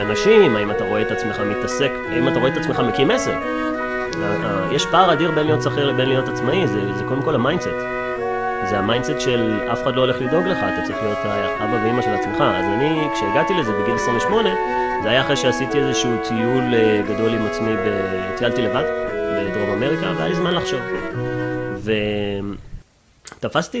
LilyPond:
<<
  \new Staff \with { instrumentName = "flute" } { \time 4/4 \tempo 4 = 88 dis''4 fis''4 dis''4 gis''4 | fis''8 e''8 dis''4 cis''2 | b'2. dis''4 | fis''4 dis''2 gis''4 |
e''4 fis''4 gis''4 a''4 | b''4 a''4 gis''4 fis''4~ | fis''4 e''2 dis''4 | e''8 dis''8 cis''2 b'4 | }
  \new Staff \with { instrumentName = "trumpet" } { \time 4/4 b'4 cis''4. b'4. | cis''4. b'4. ais'4 | fis'2. b'4 | cis''4 b'2 dis''4 |
cis''4. b'4. cis''4 | d''4 cis''2. | b'4 cis''2 b'4~ | b'2~ b'8 ais'8 fis'4 | }
  \new Staff \with { instrumentName = "cello" } { \time 4/4 gis'4 fis'2 e'8 dis'8 | cis'4 dis'8 fis'8 gis'8 cis'8 fis'8 e'8 | dis'2. fis'4~ | fis'2. dis'4 |
gis'4 fis'4 e'2 | b8 fis'16 b16 fis'4 e'2 | dis'4 gis'4 fis'2 | e'8 fis'8 gis'4 fis'8. e'16 dis'4 | }
  \new Staff \with { instrumentName = "tuba" } { \time 4/4 gis4 ais4 b4 e4 | ais4 b4 e4 fis4 | b,2. b4 | ais4 b2 c'4 |
cis'4 dis'4 e'4 cis'4 | gis4 a8 b8 cis'8 b8 a4 | b2 ais4 b8 ais8 | gis8 fis8 e4 fis4 b,4 | }
>>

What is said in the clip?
אנשים? האם אתה רואה את עצמך מתעסק? האם אתה רואה את עצמך מקים עסק? יש פער אדיר בין להיות שכיר לבין להיות עצמאי, זה, זה קודם כל ה mindset. זה ה mindset של אף אחד לא הולך לדאוג לך, אתה צריך להיות האבא ואימא של עצמך. אז אני, כשהגעתי לזה בגיל 28, זה היה אחרי שעשיתי איזשהו טיול אה, גדול עם עצמי. טיילתי לבד בדרום אמריקה, והיה לי זמן לחשוב. ותפסתי